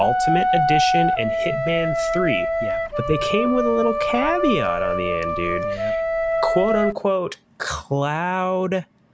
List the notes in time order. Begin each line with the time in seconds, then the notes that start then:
0.00 F#5
1.15 E5
2.91 D5
5.76 E5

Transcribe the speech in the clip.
ultimate edition and hitman 3 yeah, but they came with a little caveat on the end dude yep. quote unquote cloud